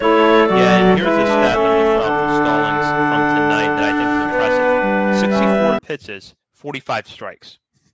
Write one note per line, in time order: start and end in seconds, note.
0.00 0.49 A3
0.00 0.47 E4
0.00 1.01 A4
0.00 0.46 C#5
0.46 1.00 F#3
0.46 0.97 F#4
0.46 0.97 D5
1.01 1.51 G#3
1.01 1.26 E4
1.01 1.51 B4
1.01 2.03 E5
1.26 1.51 D4
1.51 2.02 A3
1.51 2.01 C#4
1.51 4.29 A4
2.03 3.77 D3
2.03 5.29 D4
2.03 5.30 F#5
3.77 4.28 D4
4.30 4.81 B3
4.30 5.79 B4
4.81 5.79 G3
5.29 5.55 C#4
5.29 5.79 E5
5.57 5.79 B3